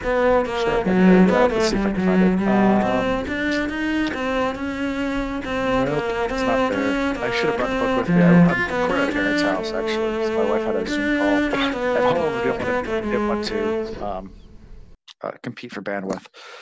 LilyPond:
\new Staff \with { instrumentName = "cello" } { \time 4/4 \tempo 4 = 138 b4 ais4 fis4 b8 a8 | g8 fis4 g4 c'4 d'8~ | d'8 dis'4 c'4 cis'4.~ | cis'8 c'4 ais4 c'4 cis'8~ |
cis'8 ais4 c'4 f4 f'8 | b8 cis'8 d'4 a2~ | a4 d'4. cis'8 b4 | ais4 b8 a8 gis4 a4 | }